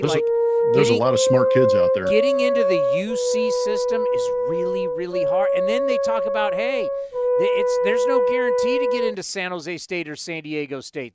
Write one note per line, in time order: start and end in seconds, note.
0.00 1.02 A#4
1.02 2.02 C5
2.02 3.03 C#5
3.06 5.09 B4
5.09 7.12 C#5
7.12 9.14 B4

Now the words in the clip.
There's, like a, there's getting- a lot of smart kids out there. Getting into the UC system is really, really hard. And then they talk about, hey, it's there's no guarantee to get into San Jose State or San Diego State.